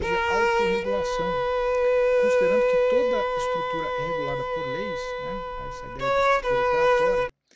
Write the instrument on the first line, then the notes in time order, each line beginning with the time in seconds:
violin
0.01 A#4
0.84 B4
5.99 C#5
6.42 B4